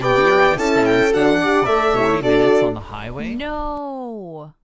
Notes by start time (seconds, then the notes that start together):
0.00 B3 G4 D5 G5
0.54 C#4 E4 A4 A5
0.85 G5
1.10 D4 F#4 F#5
1.40 G4 D5
1.65 A3 A4 E5
1.95 E4 C#5
2.21 D4 F#4 A4 D5